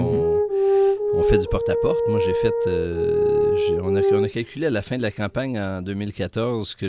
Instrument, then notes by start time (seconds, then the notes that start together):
horn
0.00 G#4
0.48 G4
0.96 G#4
1.45 A#4
2.90 G#4
3.83 G4